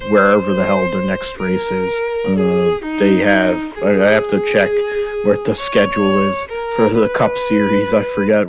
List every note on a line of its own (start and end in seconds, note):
0.00 1.36 C5
1.38 2.36 A#4
2.36 2.82 G#4
2.82 3.73 D#4
3.75 5.57 G#4
5.57 6.48 C#5
6.48 6.93 A#4
6.93 8.29 B4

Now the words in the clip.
wherever the hell the next race is. Uh, they have. I have to check what the schedule is for the Cup Series. I forget